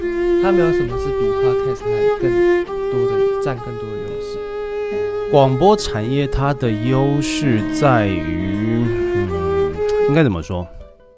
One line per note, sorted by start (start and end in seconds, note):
0.00 0.88 F4
0.89 1.78 G4
1.80 2.20 G#4
2.20 2.64 F4
2.66 3.55 G4
3.57 6.64 G#4
6.64 8.84 D#4
8.84 9.28 F4
9.28 9.72 G4
9.74 10.18 G#4